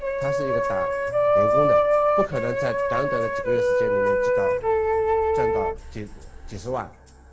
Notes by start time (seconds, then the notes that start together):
0.00 C#5
1.11 D5
2.31 C#5
3.44 B4
4.62 A4